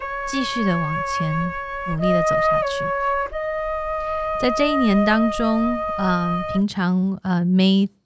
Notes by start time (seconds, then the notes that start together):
0.00 C#5
1.98 D#5
2.62 C#5
3.31 D#5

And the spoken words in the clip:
继续的往前努力的走下去。在这一年当中，呃，平常呃，May